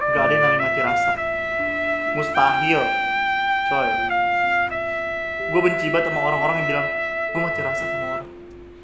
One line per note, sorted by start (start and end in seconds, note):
0.00 0.59 D5
0.59 0.86 E5
0.86 1.16 F5
1.17 2.34 E5
2.34 4.10 G5
4.10 4.68 F5
4.70 8.23 E5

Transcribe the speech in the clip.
Nggak ada yang namanya mati rasa mustahil coy. Gue benci banget sama orang-orang yang bilang gue mati rasa sama orang.